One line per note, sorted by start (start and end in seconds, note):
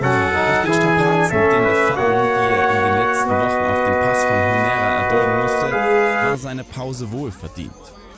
0.00 0.64 F#3
0.00 0.33 C#4
0.00 0.66 A4
0.00 0.65 F#5
0.34 0.66 D#4
0.64 1.29 E3
0.64 0.97 E4
0.64 1.28 G#4
0.64 1.30 G#5
0.97 1.30 D4
1.28 1.97 A3
1.28 1.95 C#4
1.28 1.61 A4
1.28 1.95 E5
1.63 1.96 B4
1.95 3.24 A#3
1.95 5.70 F#4
1.95 3.27 C#5
1.95 3.26 F#5
3.24 5.03 B3
3.24 6.35 B4
3.24 5.70 D#5
5.09 5.73 A#3
5.70 6.35 G#3
5.70 6.35 G#4
5.70 6.35 F5